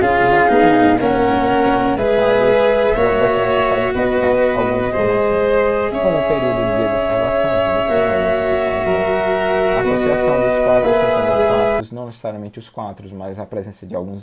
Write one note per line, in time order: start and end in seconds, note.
0.00 0.49 C#4
0.00 0.47 F4
0.00 0.98 G#4
0.00 0.99 F5
0.47 0.98 B3
0.47 0.97 D#4
0.98 1.95 A#3
0.98 1.98 C#4
0.98 1.97 A#4
0.98 1.96 F#5
1.95 2.94 G#3
1.95 2.96 G#4
1.95 2.95 B4
1.95 3.93 E5
2.95 3.93 A#3
2.95 4.92 F#4
2.95 3.93 C#5
3.94 4.92 B3
3.94 4.92 B4
3.94 5.90 D#5
4.92 5.91 G#3
4.92 7.87 G#4
4.92 5.91 C5
5.90 7.88 C#4
5.90 8.85 C#5
5.90 9.84 E5
7.87 8.84 A#3
7.87 10.82 F#4
8.84 9.83 F#3
8.84 9.83 A#4
9.84 10.82 B3
9.84 11.80 B4
9.84 10.83 D#5
10.82 11.31 A#3
10.82 11.80 G#4
10.82 11.80 E5
11.32 11.80 G#3